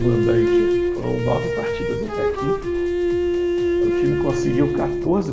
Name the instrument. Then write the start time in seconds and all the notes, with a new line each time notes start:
viola
0.00 F4
1.03 A#4
2.08 G#4
2.35 G4
2.63 F4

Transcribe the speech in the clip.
mandante. Foram nove partidas até aqui. O time conseguiu 14